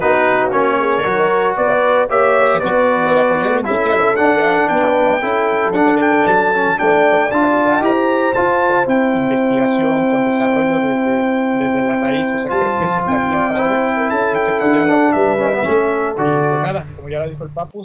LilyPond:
<<
  \new Staff \with { instrumentName = "trumpet" } { \time 4/4 \tempo 4 = 115 b'4 cis''2 d''4 | e''4 d''2 e''4 | fis''4 g''2 fis''8 g''8 | a''4 g''4 a''4 ais''4 |
a''4 g''2.~ | g''1 | a''4 g''2 a''8 g''8 | fis''4 e''2 d''4 | }
  \new Staff \with { instrumentName = "horn" } { \time 4/4 fis'4. gis'8 ais'4 b'4 | cis''4 b'2 a'4~ | a'4 b'4 a'2~ | a'4 d''2 c''4~ |
c''1~ | c''1~ | c''4. d''8 c''8. ais'16 a'4~ | a'4 b'4 a'2 | }
  \new Staff \with { instrumentName = "trombone" } { \time 4/4 dis'4 cis'4 fis'2 | g'4 fis'2 e'4 | d'2 e'4 d'4~ | d'8 cis'8 d'4 f'4 g'4 |
f'4 e'2.~ | e'1 | f'2 e'2~ | e'8 d'4 cis'16 b16 cis'4 fis'4 | }
  \new Staff \with { instrumentName = "tuba" } { \time 4/4 b4 ais4 fis4 b4 | ais4 b2 cis'4 | d'4 b4 cis'4 d'4 | fis4 a4 d'4 e'4 |
f'4 c'2.~ | c'1 | g8 f8 c'2 cis'4 | d'4 g4 a4 d4 | }
>>